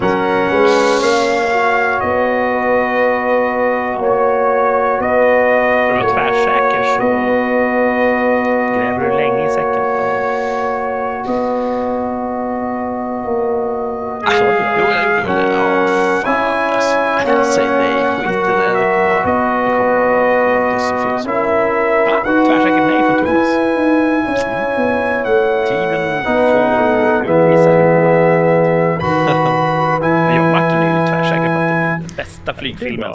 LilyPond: <<
  \new Staff \with { instrumentName = "trumpet" } { \time 4/4 \tempo 4 = 60 fis''4 f''4 dis''2 | cis''4 dis''4 cis''4 dis''4~ | dis''4 cis''2~ cis''16 dis''8.~ | dis''2~ dis''16 f''4 fis''8.~ |
fis''16 gis''4 fis''4. e''8 dis''8.~ | dis''4~ dis''16 e''4 fis''4 gis''8.~ | gis''4~ gis''16 fis''2 e''8.~ | e''4 b''4 gis''2 | }
  \new Staff \with { instrumentName = "horn" } { \time 4/4 ais'8 b'8 cis''4. b'4. | cis''4 b'4 ais'8 cis''8 b'4~ | b'4 cis''2~ cis''16 b'8.~ | b'2.~ b'16 ais'8.~ |
ais'16 cis''2 ais'4 b'8.~ | b'4~ b'16 ais'4 b'4.~ b'16~ | b'16 cis''2 b'8 a'8 gis'8.~ | gis'4 b'2. | }
  \new Staff \with { instrumentName = "trombone" } { \time 4/4 cis'4. fis'2~ fis'8~ | fis'1~ | fis'1~ | fis'2~ fis'16 gis'4 cis'8.~ |
cis'16 e'4 cis'4 fis'4.~ fis'16~ | fis'4~ fis'16 e'4 fis'4 e'8.~ | e'2~ e'16 dis'4 b8.~ | b4 fis'4 e'2 | }
  \new Staff \with { instrumentName = "tuba" } { \time 4/4 fis8 gis8 ais4 b2 | ais4 b4 ais4 b4~ | b4 ais2~ ais16 b8.~ | b4~ b16 ais4 gis4 fis8.~ |
fis16 cis'4 ais4 fis4 b8.~ | b4~ b16 cis'4 dis'4 e'8 dis'16~ | dis'16 cis'8 b8 a4 b4 e8.~ | e4 dis4 e2 | }
>>